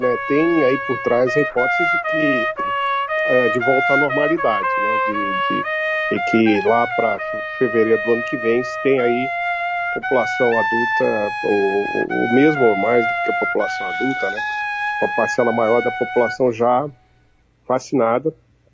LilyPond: \new Staff \with { instrumentName = "trumpet" } { \time 4/4 \tempo 4 = 117 cis''2~ cis''8 dis''8 f''4 | dis''4 cis''4 dis''4 f''4 | dis''8 cis''8 c''4 cis''4 dis''4 | f''8 g''16 gis''16 fis''8 f''8 dis''2~ |
dis''4. f''2 fis''8~ | fis''8 a''4 gis''2 fis''8~ | fis''8 f''2 fis''4. | gis''2 fis''2 | }